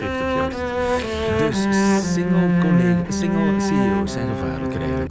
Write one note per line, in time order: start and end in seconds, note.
0.00 0.51 C4
0.51 1.01 B3
1.01 1.52 A3
1.52 2.02 G3
2.02 3.04 F3
3.07 4.06 G3
4.06 5.07 C3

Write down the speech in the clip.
heeft het juist. Dus single, collega, single CEO's zijn gevaarlijker eigenlijk,